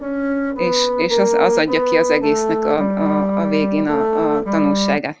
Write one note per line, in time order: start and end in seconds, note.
0.00 0.55 C#4
0.55 1.08 B3
1.08 1.64 A#3
1.66 2.20 B3
2.20 2.76 A3
2.77 3.87 G3
3.87 4.42 A3
4.44 4.98 G3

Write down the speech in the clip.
És, és az, az adja ki az egésznek a, a, a végén a, a tanulságát,